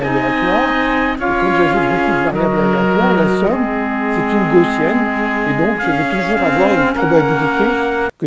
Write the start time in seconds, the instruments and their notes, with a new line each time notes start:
0.00 cello C4, clarinet D#4, oboe D#5, trumpet G#5
1.18 cello C#4, clarinet F4, oboe C#5, trumpet F5
1.75 oboe G#4
2.31 cello F#3, clarinet F#4, oboe A#4, trumpet D#5
3.49 cello G#3, clarinet C4, oboe G#4
5.78 clarinet C#4, cello C#4, trumpet F5
6.37 cello C4
6.94 cello A#3, oboe A#4, trumpet F#5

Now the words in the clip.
aléatoires. Et quand j'ajoute beaucoup de variables aléatoires, la somme, c'est une gaussienne. Et donc, je vais toujours avoir une probabilité que